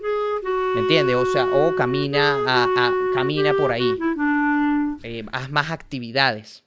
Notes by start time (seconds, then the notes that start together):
0.00 G#4
0.42 F#4
2.10 G#4
2.50 F#4
3.33 G4
3.76 F#4
3.97 E4
4.15 D4